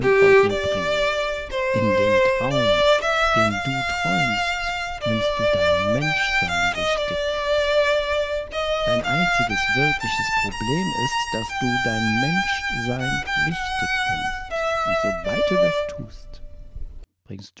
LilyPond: \new Staff \with { instrumentName = "violin" } { \time 4/4 \tempo 4 = 120 g'4 d''2 c''4~ | c''4 d''4 e''4 f''4~ | f''2 d''2 | g''4 f''8 dis''8 d''2~ |
d''4 dis''4 f''4 g''4 | a''4 ais''2 g''4~ | g''2 fis''8 g''8 fis''4~ | fis''4 e''4. d''4. | }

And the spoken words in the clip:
in Ordnung bringen? In dem Traum, den du träumst, nimmst du dein Menschsein wichtig. Dein einziges wirkliches Problem ist, dass du dein Menschsein wichtig nimmst. Und sobald du das tust, bringst